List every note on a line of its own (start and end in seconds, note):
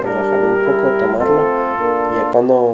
0.00 1.18 G3
0.00 0.60 D4
0.00 1.18 G4
0.00 1.19 A#4
0.61 1.19 E4
1.18 1.78 A3
1.18 1.76 C4
1.18 2.33 F4
1.18 2.33 A4
1.78 2.33 A#3
1.78 2.33 D4